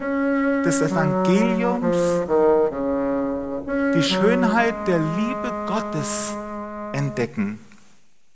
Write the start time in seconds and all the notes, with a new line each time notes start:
0.00 C#4
0.89 F#3
1.80 F3
2.27 D#3
2.70 C#3
3.66 C#4
4.09 F#3
4.55 G#3